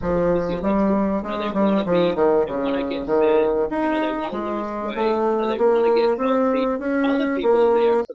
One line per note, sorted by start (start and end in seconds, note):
0.01 0.62 F3
0.62 1.22 G3
1.22 1.53 G#3
1.53 1.84 G3
1.85 2.15 F3
2.15 2.46 D#3
2.47 3.06 C#3
3.06 3.68 D#3
3.70 4.32 D#4
4.32 4.93 G#3
4.95 5.56 A3
5.57 6.17 A#3
6.17 6.79 C4
6.79 7.41 C#4
7.42 8.04 A#3